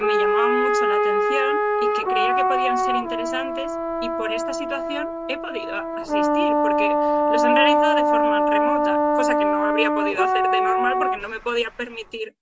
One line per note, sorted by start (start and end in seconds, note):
0.00 2.03 G#4
2.05 3.03 F#4
3.03 6.07 E4
6.07 10.14 D4
10.17 11.19 F#4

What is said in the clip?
me llamaban mucho la atención y que creía que podían ser interesantes y por esta situación he podido asistir porque los han realizado de forma remota, cosa que no habría podido hacer de normal porque no me podía permitir